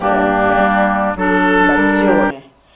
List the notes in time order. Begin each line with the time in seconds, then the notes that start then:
0.00 G2 A#3 D4 G4
0.56 G3
1.15 F#3 D4 A4
1.74 G3 A#4
2.06 G4